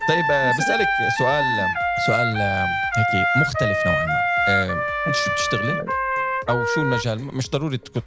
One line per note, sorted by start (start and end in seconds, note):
0.00 0.59 A5
0.59 1.16 G5
1.16 1.75 A5
1.75 2.34 F5
2.34 2.91 G5
2.91 3.50 F5
3.54 4.06 D#5
4.06 4.65 F5
4.68 5.85 D5
5.87 6.46 C5
6.47 7.06 A#4